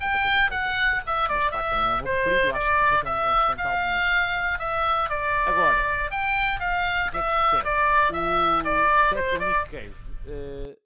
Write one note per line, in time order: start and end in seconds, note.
0.00 0.50 G5
0.50 1.01 F#5
1.06 1.28 E5
1.28 1.51 D5
1.51 2.02 E5
2.05 2.53 C5
2.53 3.04 D5
3.04 3.55 E5
3.57 4.58 F5
4.58 5.09 E5
5.09 6.10 D5
6.10 6.60 G5
6.60 7.10 F5
7.13 7.63 E5
7.64 8.12 D5
8.12 8.63 E5
8.64 9.15 D5
9.15 9.39 C5
9.39 9.64 D5